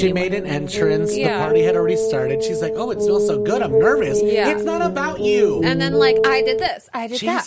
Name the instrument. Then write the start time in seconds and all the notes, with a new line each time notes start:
tuba
0.00 F#3
0.72 G#3
1.45 A3
2.94 G#3
3.70 A3
4.07 G#3
4.79 F#3
5.18 G#3
5.56 E3
5.90 A3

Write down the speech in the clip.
She made an entrance. The party had already started. She's like, "Oh, it smells so good. I'm nervous." Yeah. It's not about you. And then like I did this, I did Jesus.